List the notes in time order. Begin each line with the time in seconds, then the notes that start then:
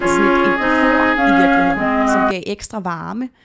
0.00 C#4 F4 G#4 C#5
0.56 C4 D#4 D#5
1.16 C#4 F5
1.75 G#3 C4 D#5
2.06 F#4